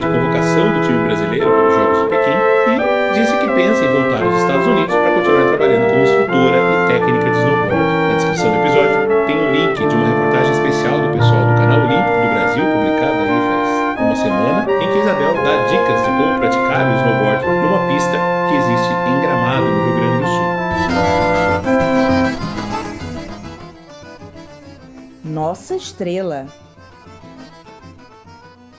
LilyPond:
<<
  \new Staff \with { instrumentName = "trumpet" } { \time 4/4 \tempo 4 = 86 b'2 a'4 e''4 | g''4 e''4 c''4 d''4 | e''4 f''4 d''4 g''4 | f''4 e''4 d''2 |
ais'4 f''4 g''2 | gis''4 ais''4 gis''4 g''8 f''8 | g''4 a''2. | ais''4 a''4 f''4 g''4 | }
  \new Staff \with { instrumentName = "horn" } { \time 4/4 gis'2 e'4 c''4 | d''4 c''4 a'8 g'8 f'4 | g'4 a'2 ais'4 | a'4. g'8 f'2~ |
f'4 ais'2. | dis''4 cis''4 c''2~ | c''1~ | c''2 b'4 c''4 | }
  \new Staff \with { instrumentName = "trombone" } { \time 4/4 e'2 c'4 a'4 | g'2 f'8 e'8 d'8 c'8 | ais4 c'4 d'4 cis'4 | d'4 cis'4 a2 |
d'2 dis'4 f'4 | dis'8 f'8 g'4 f'2 | e'4 f'2. | g'4 f'8 e'8 d'4 e'4 | }
  \new Staff \with { instrumentName = "tuba" } { \time 4/4 e2 a2 | b4 c'4 f4 ais8 a8 | g4 f2 e4 | f8 g8 a4 d2 |
ais,4 ais4 dis'4 d'4 | c'4 g4 gis8 ais8 c'4 | c4 f2. | e4 f2 c'4 | }
>>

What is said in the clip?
de convocação do time brasileiro para os Jogos de Pequim e disse que pensa em voltar aos Estados Unidos para continuar trabalhando como instrutora e técnica de snowboard. Na descrição do episódio tem o link de uma reportagem especial do pessoal do Canal Olímpico do Brasil, publicada aí faz uma semana, em que Isabel dá dicas de como praticar o snowboard numa pista que existe em Gramado, no Rio Grande do Sul. Nossa estrela.